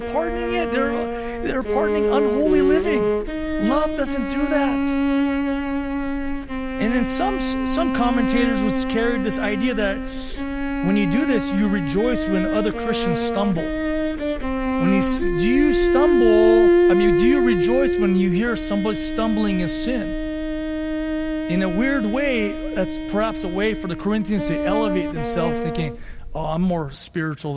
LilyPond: \new Staff \with { instrumentName = "viola" } { \time 4/4 \tempo 4 = 74 ais2 gis4 fis8 gis8 | dis'4 cis'2. | c'1~ | c'8. cis'2 dis'4 ais16~ |
ais8. dis'8. d'16 c'4 f'4~ f'16~ | f'2~ f'8. dis'4~ dis'16~ | dis'1~ | dis'2 d'4 ais4 | }